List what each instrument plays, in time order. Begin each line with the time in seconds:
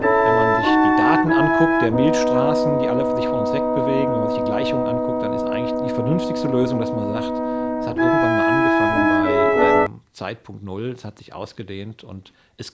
0.00 tuba C#4, trombone E4, horn A4, trumpet A5
0.62 tuba D#4, trombone F#4, horn B4
1.26 trombone E4, tuba E4, trumpet G#5
1.90 tuba B3, trombone D#4, trumpet F#5
7.95 tuba E4, trombone E4, trumpet G#5
8.94 tuba D#4
9.23 tuba C#4, horn G#4, trumpet E5
9.56 tuba B3, trombone D4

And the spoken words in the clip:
Wenn man sich die Daten anguckt, der Milchstraßen, die alle sich von uns wegbewegen, wenn man sich die Gleichungen anguckt, dann ist eigentlich die vernünftigste Lösung, dass man sagt, es hat irgendwann mal angefangen bei einem Zeitpunkt Null, es hat sich ausgedehnt und es